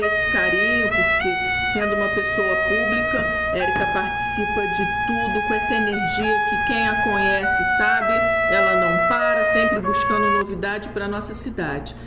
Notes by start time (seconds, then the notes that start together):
0.01 D#5
0.90 E5
1.20 F#5
1.80 D#5
3.59 G#5
5.92 F#5
6.22 G#5
7.41 F#5
8.01 E5
9.18 D#5
9.83 C#5